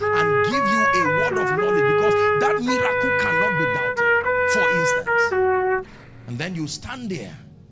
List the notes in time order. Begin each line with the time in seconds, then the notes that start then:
0.00 G#4
0.51 C#5
1.04 B4
1.31 F#4
1.57 G#4
2.67 B4
3.96 A#4
4.24 B4
5.06 A#4
5.31 F#4